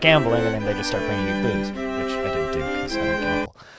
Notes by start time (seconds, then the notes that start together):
0.00 C4 E4 G4 E5
0.27 A4 F#5
0.56 B3 D4 B4 G5
0.89 A3
1.19 G3
1.72 C4 G4 E5
2.59 F5
2.65 D4
2.89 G#3 E4 C5 G5
3.18 D4 B4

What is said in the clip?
gambling, and then they just start bringing you booze, which I didn't do because I don't gamble.